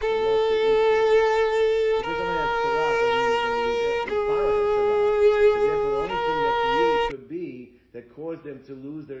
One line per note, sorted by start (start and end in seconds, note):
0.00 2.03 A4
2.03 4.06 A#4
4.09 6.09 G#4
6.09 7.10 A#4